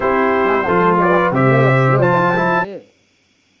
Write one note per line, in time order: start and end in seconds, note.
0.00 0.67 C4
0.00 0.66 E4
0.00 0.64 G4
0.00 0.97 C5
0.64 1.31 F3
0.64 1.34 F4
0.64 0.98 A4
1.00 1.33 B4
1.00 1.33 D5
1.31 1.98 C3
1.31 2.01 G4
1.31 2.65 C5
1.31 2.00 E5
1.98 2.64 F3
1.98 2.35 F4
1.98 2.65 A5
2.36 2.65 E4